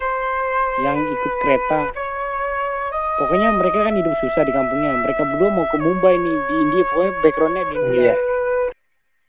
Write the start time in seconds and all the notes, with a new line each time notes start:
0.00 C5
0.95 B4
1.95 C#5
2.91 D#5
3.88 E5
5.79 C#5
7.74 B4